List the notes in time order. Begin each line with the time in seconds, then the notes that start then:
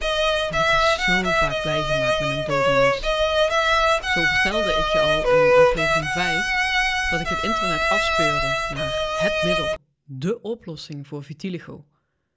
0.01 D#5
0.53 E5
0.98 F#5
1.24 E5
1.49 D#5
2.48 C#5
3.02 D#5
3.50 E5
4.02 F#5
4.51 D#5
5.24 B4
5.77 E5
6.01 F#5
7.24 E5
8.76 D#5